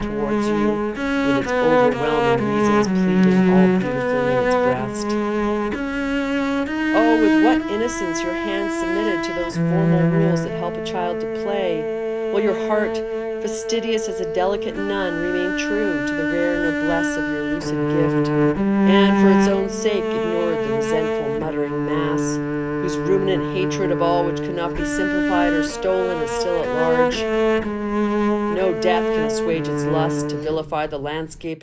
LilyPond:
\new Staff \with { instrumentName = "cello" } { \time 4/4 \tempo 4 = 63 gis4 cis'8 b8 ais8 gis8 fis4 | b4 gis4 cis'4 dis'4 | e'2 e4 a4~ | a2.~ a8 d'8~ |
d'2~ d'8 d4 g8~ | g8 a2 d4.~ | d2 d'4 ais4 | b8 a8 gis4 a4 d4 | }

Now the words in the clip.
towards you, with its overwhelming reasons pleading all beautifully in its breast? Oh, with what innocence your hands submitted to those formal rules that help a child to play, while your heart, fastidious as a delicate nun, remained true to the rare noblesse of your lucid gift, and for its own sake ignored the resentful, muttering mass, whose ruminant hatred of all which cannot be simplified or stolen is still at large. No death can assuage its lust to vilify the landscape